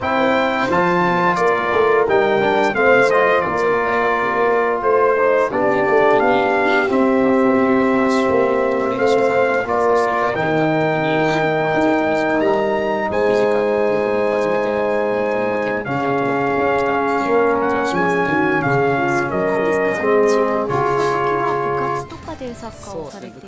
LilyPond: <<
  \new Staff \with { instrumentName = "trumpet" } { \time 4/4 \tempo 4 = 87 g''4 a''4 d''4 g''4 | f''8 dis''8 d''2 c''4 | d''4 f''4 e''2~ | e''4 f''4 d''4 g''4~ |
g''2 ais''4 gis''4~ | gis''2. f''4~ | f''4. fis''8 gis''4 f''4 | dis''2 cis''2 | }
  \new Staff \with { instrumentName = "horn" } { \time 4/4 c''2 ais'2 | c''4 ais'2 c''4 | g'1~ | g'4 c''4 ais'2~ |
ais'2. c''4~ | c''2. gis'4~ | gis'4 ais'4 gis'8 fis'8 gis'8 f'8 | ais'4 gis'2. | }
  \new Staff \with { instrumentName = "trombone" } { \time 4/4 e'4 f'2 dis'8 d'8 | c'8 f'2. dis'8 | d'2 c'2~ | c'2 f'4 dis'4~ |
dis'1~ | dis'2. cis'4~ | cis'1~ | cis'4 c'4 f'2 | }
  \new Staff \with { instrumentName = "tuba" } { \time 4/4 c'4 f4 ais8 a8 g4 | a4 ais2 a4 | b8 a8 b4 c'2 | ais4 a4 ais4 dis4~ |
dis4 dis'4 g4 gis4~ | gis2. cis4 | cis'4 ais4 f8 dis8 cis4 | fis4 gis4 cis2 | }
>>